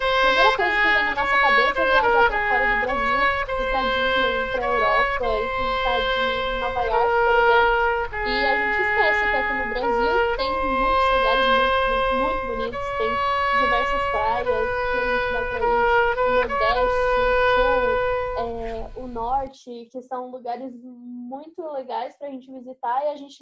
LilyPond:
\new Staff \with { instrumentName = "oboe" } { \time 4/4 \tempo 4 = 104 c''4 gis'4 cis''4 c''8 ais'8 | gis'4 cis''4 c''2 | cis''4 c''2. | ais'2 gis'2~ |
gis'4 ais'4 c''2~ | c''2 cis''2~ | cis''4 b'2 ais'4 | b'8 cis''8 b'2. | }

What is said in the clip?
primeira coisa que vem na nossa cabeça é viajar para fora do Brasil, ir para Disney, ir para Europa, ir para os Estados Unidos, Nova York, por exemplo. E a gente esquece que aqui no Brasil tem muitos lugares muito, muito bonitos, tem diversas praias que a gente dá para ir, o Nordeste, o Sul, é, o norte, que são lugares muito legais para a gente visitar e a gente